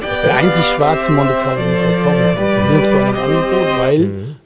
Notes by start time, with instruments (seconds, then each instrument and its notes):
0.00 cello B3, viola G4, violin D5 G5
0.41 violin F5
0.79 cello C4, violin C5 E5
1.56 cello F3, viola A4, violin D5
2.35 cello G3, viola G4, violin B4
3.12 cello C4, violin C5 D#5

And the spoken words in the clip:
Das ist der einzig schwarze Monte Carlo, den du gerade kaufen kannst. Mhm. Nirgendwo in einem Angebot, weil mhm.